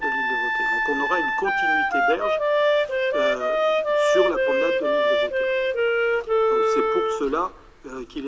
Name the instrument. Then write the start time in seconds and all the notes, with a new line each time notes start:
clarinet
0.00 A5
1.44 G5
1.90 F5
2.18 D#5
2.38 D5
2.89 C5
3.12 D5
3.37 D#5
3.83 D5
4.33 C5
4.81 D5
5.30 C5
5.74 A#4
6.26 A4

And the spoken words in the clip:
de l'île de Beauté. Donc on aura une continuité berge euh, sur la promenade de l'île de Beauté. Donc c'est pour cela euh, qu'il